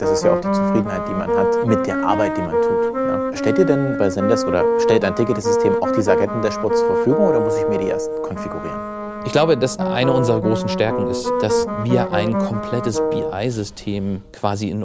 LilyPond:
\new Staff \with { instrumentName = "bassoon" } { \time 4/4 \tempo 4 = 144 dis8 f8 g4 gis4 ais4 | c'8 cis'8 dis'4 ais4 c'4 | cis'2 c'4 ais4 | gis4 ais4 c'8 ais8 gis4 |
ais4 dis2. | gis2.~ gis8 fis8 | e4 fis4 b,4 b8 ais8 | gis8 fis8 f8 g8 gis4 dis4 | }